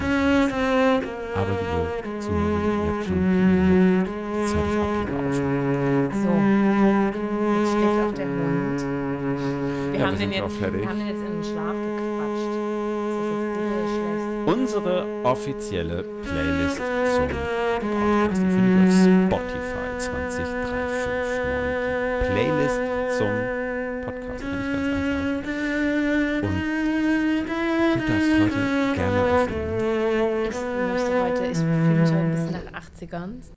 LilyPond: \new Staff \with { instrumentName = "cello" } { \time 4/4 \tempo 4 = 59 cis'8 c'8 ais4 gis4 fis4 | gis4 cis4 g4 gis4 | cis2 gis2~ | gis1 |
cis'8 b8 ais8 gis8 fis4 b4~ | b1 | cis'4 d'4 dis'4 e'8 dis'8 | cis'8 b8 a4 b4 e4 | }